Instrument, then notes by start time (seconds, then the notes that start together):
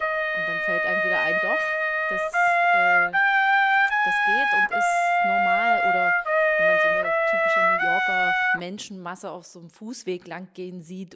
trumpet
0.00 D#5
2.32 F5
3.12 G5
3.90 G#5
4.70 F5
6.25 D#5
7.03 E5
7.79 F#5